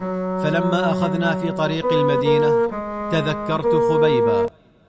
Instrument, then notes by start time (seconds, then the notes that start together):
bassoon
0.00 F#3
1.80 B3
2.23 A#3
2.70 G#3
3.61 A#3